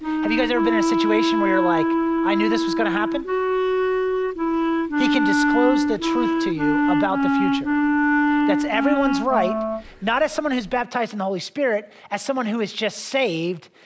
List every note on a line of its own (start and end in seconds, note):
0.00 0.52 D#4
0.52 3.24 E4
3.24 4.33 F#4
4.35 4.88 E4
4.88 5.97 D4
5.98 6.53 E4
6.55 7.07 D4
7.07 7.62 C#4
7.62 8.70 D4
8.70 9.25 C#4
9.27 9.81 A3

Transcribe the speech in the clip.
Have you guys ever been in a situation where you're like, I knew this was going to happen? He can disclose the truth to you about the future. That's everyone's right, not as someone who's baptized in the Holy Spirit, as someone who is just saved